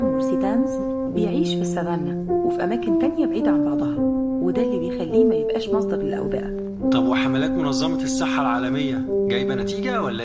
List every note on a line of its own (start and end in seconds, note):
0.00 1.11 C4
1.14 2.27 F3
2.28 2.85 F4
2.85 3.39 E4
3.39 3.96 D4
3.96 4.53 C4
4.53 5.09 B3
5.09 5.66 A3
5.66 6.79 G3
6.81 9.06 C4
9.06 10.19 G3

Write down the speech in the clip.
مورسيتانز بيعيش في السافانا وفي أماكن تانية بعيدة عن بعضها وده اللي بيخليه ما يبقاش مصدر للأوبئة. طب وحملات منظمة الصحة العالمية جايبة نتيجة ولا